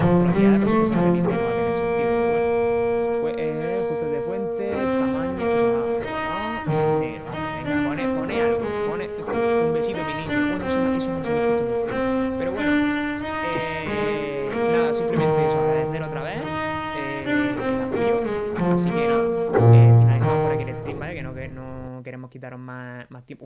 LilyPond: \new Staff \with { instrumentName = "double bass" } { \time 4/4 \tempo 4 = 92 f8 g8 a8 f8 ais2~ | ais2.~ ais16 c'8.~ | c'16 ais4 dis'4 dis4 dis'8 d'16~ | d'16 c'8 ais8 gis4 ais4 dis'8 d'16~ |
d'16 c'4 ais4 c'4 d'8.~ | d'16 dis'4 gis4 ais4 dis8.~ | dis4~ dis16 dis'4~ dis'16 d'8 c'8 ais8 | gis8 f8 ais4 ais,4 dis4 | }